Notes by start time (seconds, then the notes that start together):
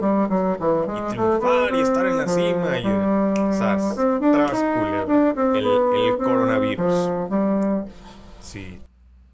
0.00 G3
0.29 F#3
0.59 E3
0.86 G#3
1.16 A3
1.39 B3
1.68 C4
2.24 F3
2.83 G3
3.95 C4
4.20 D4
4.51 D#4
5.06 D4
5.35 C4
5.62 B3
6.18 C4
6.77 F3
7.29 G3